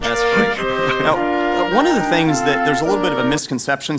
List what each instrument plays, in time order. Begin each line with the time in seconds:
0.00 bassoon A#3, clarinet A#4, oboe D5, flute F5
0.55 bassoon C4, clarinet G4, oboe C5, flute D#5
1.12 bassoon D4, clarinet F4, oboe A#4, flute F5
1.69 clarinet D#4, bassoon D#4, flute G5
1.95 clarinet D4
2.24 clarinet C4, bassoon F4, oboe A4, flute F5
2.82 bassoon A#3, clarinet D4, oboe A#4, flute D5
3.14 clarinet D#4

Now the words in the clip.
That's great. now, uh, one of the things that there's a little bit of a misconception